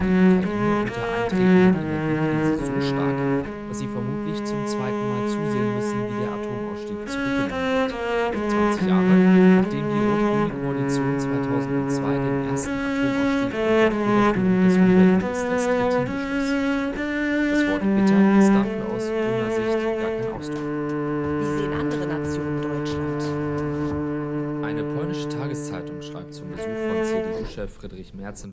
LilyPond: \new Staff \with { instrumentName = "cello" } { \time 4/4 \tempo 4 = 70 fis8 gis8 ais8 fis8 dis4 cis4 | gis1~ | gis16 cis'8 c'8 ais8 gis8 fis4 gis8.~ | gis16 cis2~ cis8 cis'4 a16~ |
a16 gis8 fis4 b4 cis'4 d'16~ | d'8. g4 a2 d16~ | d1~ | d2. a4 | }